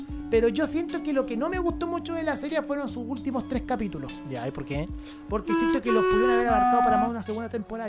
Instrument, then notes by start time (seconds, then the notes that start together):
clarinet
0.00 D4
5.46 E4
5.85 F#4
6.44 B3